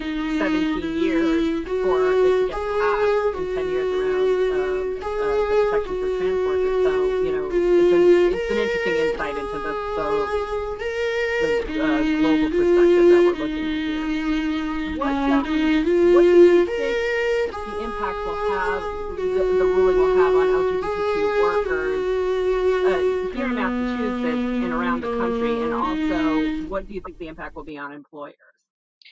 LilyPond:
\new Staff \with { instrumentName = "viola" } { \time 4/4 \tempo 4 = 72 dis'4 e'4 fis'4 gis'4 | fis'2 gis'4 fis'4~ | fis'4 f'4 ais'4 gis'4~ | gis'4 ais'4 dis'4 f'4 |
dis'2 cis'8 dis'8 f'4 | ais'4 gis'2 fis'4~ | fis'4 gis'4 fis'2 | b2 ais4 dis'4 | }